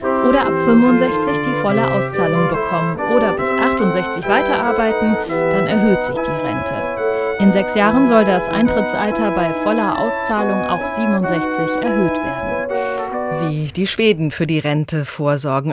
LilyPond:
<<
  \new Staff \with { instrumentName = "trumpet" } { \time 4/4 \tempo 4 = 142 g'4 c''2 d''4 | e''4 d''4 c''4 d''4 | e''4 fis''4 g''4 fis''4~ | fis''8 e''4 fis''4 gis''4.~ |
gis''8 fis''2 gis''4.~ | gis''8 fis''4 gis''2 a''8~ | a''8 gis''2 fis''4. | gis''2 fis''8. a'16 d''4 | }
  \new Staff \with { instrumentName = "horn" } { \time 4/4 e'4 g'4 a'4. b'8 | c''4 b'4 a'4 g'4~ | g'4 a'4 b'4 c''8 b'8 | a'8 g'4 b'2 cis''8~ |
cis''4. b'2~ b'8~ | b'2.~ b'8 cis''8~ | cis''8 dis''4 cis''4. b'4~ | b'4 cis''2 b'4 | }
  \new Staff \with { instrumentName = "trombone" } { \time 4/4 c'2 f'2 | g'4. f'8 e'4 d'4 | c'2 e'4. dis'8~ | dis'8 b4 dis'4 e'4.~ |
e'4. dis'4 e'4.~ | e'8 dis'4 e'2~ e'8~ | e'8 fis'4 e'4 fis'4. | e'2 fis'2 | }
  \new Staff \with { instrumentName = "tuba" } { \time 4/4 c'4 e4 f8 dis8 d4 | c4 g4 a4 b4 | c'4 a4 g4 a4 | b8 e4 b4 e'8 dis'8 cis'8 |
b8 a4 b4 e8 fis8 gis8 | e8 b4 e'4 dis'4 cis'8~ | cis'8 b4 cis'4 dis'4. | e'8 dis'8 cis'8 b8 ais4 b4 | }
>>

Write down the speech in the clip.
oder ab 65 die volle Auszahlung bekommen oder bis 68 weiterarbeiten, dann erhöht sich die Rente. In sechs Jahren soll das Eintrittsalter bei voller Auszahlung auf 67 erhöht werden. Wie die Schweden für die Rente vorsorgen.